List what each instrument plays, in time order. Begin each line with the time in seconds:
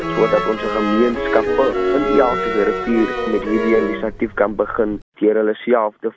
0.00 tuba E3, cello G#4, viola C#5, oboe E5
0.29 tuba F#3, cello A4
0.43 cello G#4
0.55 tuba G#3, viola C5, oboe D#5
1.12 tuba C#4, cello E4, viola G#4, oboe C#5
1.45 tuba B3, cello D#4, oboe D#5
1.70 tuba A#3, cello C#4, viola F#4, oboe E5
1.99 tuba G#3, viola G#4
2.26 tuba F#3, cello F#4, viola A#4
2.86 tuba B3, viola B4, oboe D#5
3.15 tuba A#3
3.43 tuba G#3, cello E4, viola A#4, oboe C#5
3.73 tuba G3